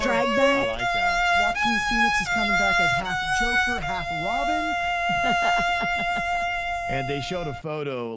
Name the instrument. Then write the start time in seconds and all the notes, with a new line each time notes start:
violin
0.00 C#5
0.78 F5
1.54 G#5
2.25 F5
3.04 F#5
3.81 F5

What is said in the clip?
Drag back. I back. like that. Joaquin Phoenix is coming back as half Joker, half Robin. And they showed a photo.